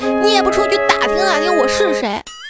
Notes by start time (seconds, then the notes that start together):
0.00 C4 G#4 D#5 G#5
0.50 C#4 E5
0.74 C#5
1.00 G#3 D#5
1.53 C5